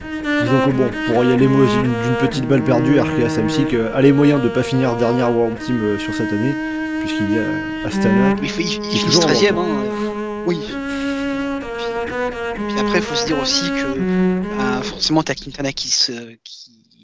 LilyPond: \new Staff \with { instrumentName = "cello" } { \time 4/4 \tempo 4 = 129 dis'8 d'8 c'8 gis8 dis'8 ais8 gis4 | ais4 dis2. | ais1 | dis'1~ |
dis'4 g4 gis2~ | gis2. cis'4~ | cis'4 ais4 b8 ais8 gis4 | ais8 c'8 cis'4 fis4 gis4 | }